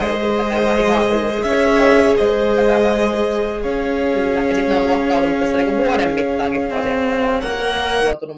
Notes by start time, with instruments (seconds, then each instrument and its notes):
0.00 cello G#3, viola G#4, violin C5 D#5
1.42 cello C#4, violin C#5 E5
2.17 cello G#3, violin C5 D#5
3.61 cello C#4, violin C#5 F5
6.70 cello C4
7.40 cello A#3, viola A#4, violin F#5